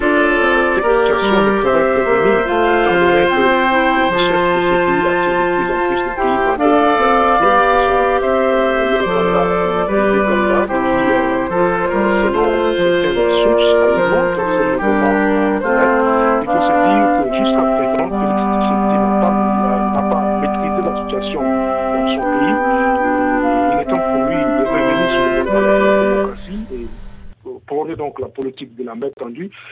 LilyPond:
<<
  \new Staff \with { instrumentName = "flute" } { \time 4/4 \tempo 4 = 73 d''2 e''4 f''4 | g''4 a''2~ a''8 g''8 | f''2 e''4 d''4~ | d''4 c''2. |
d''4 c''4 ais'4 c''4 | f''4 e''4 d''2~ | d''2 e''4 g''4~ | g''8 f''8 e''2 d''4 | }
  \new Staff \with { instrumentName = "oboe" } { \time 4/4 a'4 ais'4 c''2~ | c''1 | d''2 c''2 | b'4 g'4 a'8 ais'8 c''4~ |
c''8 ais'4 a'8 g'4 f'8 e'8 | d'4 g'2.~ | g'1~ | g'2 c''4 b'4 | }
  \new Staff \with { instrumentName = "clarinet" } { \time 4/4 f'4 g'2 f'4~ | f'8 e'8 f'2~ f'8 g'8 | a'4 g'2 a'4 | g'8 f'8 e'4 f'2~ |
f'4. dis'8 d'4 c'4 | d'4 c'4 b2~ | b2 c'4 d'8 c'8 | d'4 c'8 d'8 e'8 f'8 g'4 | }
  \new Staff \with { instrumentName = "bassoon" } { \time 4/4 d'8 c'8 ais8 g8 c'8 ais8 a8 f8 | c'4 f2 f'8 e'8 | d'8 c'8 b4 c'4 f4 | g4 c4 f8 g8 a8 f8 |
ais4 f4 g4 a4 | b4 c'4 g2~ | g2 c'4 b4~ | b4 c'4 c4 g4 | }
>>